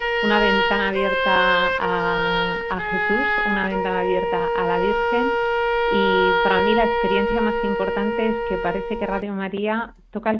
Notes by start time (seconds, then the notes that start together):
0.00 A#4
0.94 C5
1.81 A#4
2.78 G#4
3.70 A#4